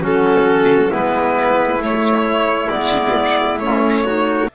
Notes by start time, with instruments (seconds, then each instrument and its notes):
0.00 double bass F#3, clarinet C#4, trumpet F#4, violin A4
0.89 double bass G#3, clarinet B3, trumpet E4, violin B4
1.78 double bass A3, clarinet A3, violin C#5
2.68 double bass G#3, clarinet B3, violin D5
3.58 double bass A3, clarinet C#4, violin C#5
4.04 clarinet D#4, trumpet F#4